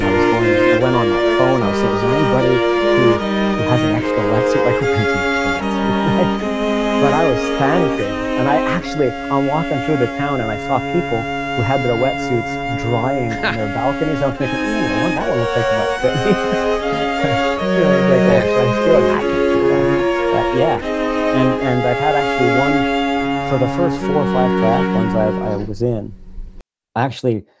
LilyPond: <<
  \new Staff \with { instrumentName = "violin" } { \time 4/4 \tempo 4 = 75 ais'8 c''8 d''4 dis''4 d''4 | dis''4 c''4 f''4 dis''4~ | dis''2. f''4~ | f''1~ |
f''2 gis''4 fis''4~ | fis''4 f''4 dis''2 | cis''2 dis''4 f''4~ | f''2 ais'2 | }
  \new Staff \with { instrumentName = "violin" } { \time 4/4 f'4 ais'2.~ | ais'4 gis'2 ais'4 | gis'4. g'8 gis'2~ | gis'1~ |
gis'2. cis''4 | dis''4. cis''4. c''4 | gis'4 ais'4 gis'2~ | gis'2 fis'2 | }
  \new Staff \with { instrumentName = "viola" } { \time 4/4 d'8 dis'8 f'4 g'4 f'4 | dis'2 cis'2 | c'4 cis'4 dis'4 cis'4~ | cis'1~ |
cis'2 dis'4 ais'4 | gis'4. ais'16 gis'16 ais'4 gis'8 fis'8 | f'2 dis'4 cis'4~ | cis'1 | }
  \new Staff \with { instrumentName = "cello" } { \time 4/4 ais,4 ais8 a16 ais16 g8 gis16 g16 ais8 gis8 | g8 dis8 ais4 cis'4 g4 | gis4 ais4 c'4 cis'4~ | cis'4 cis2.~ |
cis4 cis'4 c'4 ais4 | c'4 cis'4 fis4 gis4 | cis'8 cis8 ais4 c'4 cis'4~ | cis'4 cis4 fis2 | }
>>